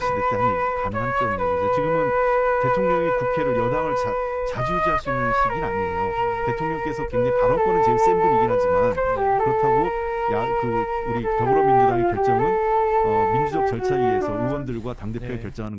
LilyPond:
\new Staff \with { instrumentName = "flute" } { \time 4/4 \tempo 4 = 131 b'2 cis''4 b'4~ | b'1~ | b'2 dis''4 cis''4 | ais'2.~ ais'8 b'8~ |
b'8 a'2 b'4 c''8 | g'8 a'4 ais'2~ ais'8~ | ais'8 a'8 g'4 f'8 g'8 a'4~ | a'4. g'8 fis'4 d'4 | }